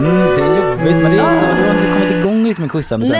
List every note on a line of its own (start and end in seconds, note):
0.00 0.76 B3
0.00 0.77 F#4
0.00 0.38 B4
0.00 0.75 D5
0.38 0.76 A4
0.76 1.51 E3
0.76 1.52 E4
0.76 2.25 G#4
0.76 1.55 C#5
1.51 2.25 F3
1.51 2.25 D4
1.51 2.25 B4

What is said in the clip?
Mm, det är jobbigt men det är också, Ah. du har inte kommit igång lite med quizandet ännu.